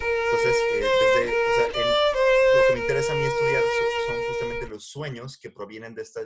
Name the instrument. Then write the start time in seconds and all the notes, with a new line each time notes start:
violin
0.00 A#4
0.81 C5
1.27 A#4
1.73 D5
2.14 C5
2.75 A#4